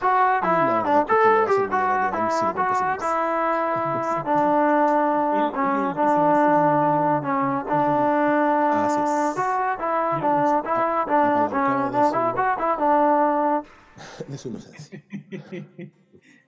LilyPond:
\new Staff \with { instrumentName = "trombone" } { \time 4/4 \tempo 4 = 141 fis'4 e'4 d'8 a'4 g'8 | fis'4 e'4 fis'4 e'4~ | e'2 d'2~ | d'4 cis'4 d'2~ |
d'4 cis'4 d'2~ | d'2 fis'4 e'4 | d'4 e'4 d'4 cis'4 | d'8 e'8 fis'8 e'8 d'2 | }